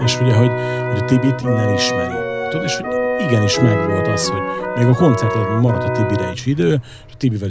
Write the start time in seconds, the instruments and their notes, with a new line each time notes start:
0.00 tuba B2, trombone D#4, horn F#4, trumpet B4
1.39 tuba B3, trombone F#4, horn B4, trumpet D#5
2.10 tuba A#3, horn C#5, trumpet F#5
2.83 tuba B3, horn B4, trumpet D#5
3.52 tuba E3, trombone G#4, trumpet E5
3.88 trumpet D#5
4.21 tuba F#3, trombone C#4, trumpet C#5
4.59 trombone D#4, trumpet B4
4.92 trombone E4, horn A#4, trumpet C#5
5.64 tuba B2, trombone D#4, horn F#4, trumpet B4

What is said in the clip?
és ugye, hogy, hogy a Tibit innen ismeri. Tudod, és hogy igenis megvolt az, hogy még a koncertet maradt a Tibire is idő, és a Tibivel